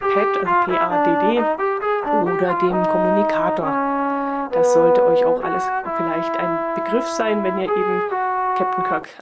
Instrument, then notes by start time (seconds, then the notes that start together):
trombone
0.01 G4
0.46 F4
0.69 E4
0.90 D4
1.37 D#4
1.58 G4
1.81 G#4
2.04 D4
2.26 G4
2.48 F4
2.72 D#4
3.62 C#4
4.50 B3
5.41 F#4
5.84 E4
7.67 G#4
8.11 F#4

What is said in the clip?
PAD, also PADD oder dem Kommunikator. Das sollte euch auch alles vielleicht ein Begriff sein, wenn ihr eben Captain Kirk